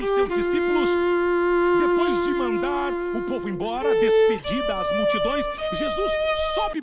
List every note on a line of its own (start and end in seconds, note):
0.00 0.29 G4
0.29 3.79 F4
3.79 4.38 A4
4.43 5.57 D5
5.57 6.73 D#5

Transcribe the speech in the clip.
os seus discípulos, depois de mandar o povo embora, despedida as multidões, Jesus sobe